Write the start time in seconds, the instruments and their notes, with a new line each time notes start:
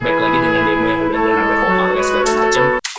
0.00 bassoon E3, clarinet E4, oboe G#4, flute B4
1.11 bassoon A3, oboe A4, flute C#5
1.39 bassoon G#3
1.66 bassoon F#3, clarinet F#4
1.93 bassoon G#3, oboe B4
2.22 bassoon A3, oboe A4
2.53 bassoon B3